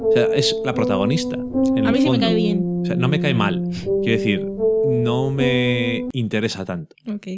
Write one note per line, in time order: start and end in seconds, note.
0.00 0.74 A3
0.74 1.51 B3
1.53 2.24 C4
2.24 3.78 F3
3.84 4.57 G3
4.57 5.34 A3
5.38 6.10 B3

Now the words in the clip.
O sea, es la protagonista. En A el mí sí me cae bien. O sea, no me cae mal. Quiero decir, no me interesa tanto.